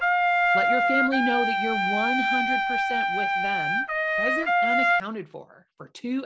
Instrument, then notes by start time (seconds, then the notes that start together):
trumpet
0.00 F5
1.11 G5
3.88 D#5
4.45 F5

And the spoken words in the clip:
Let your family know that you're 100% with them, present and accounted for, for two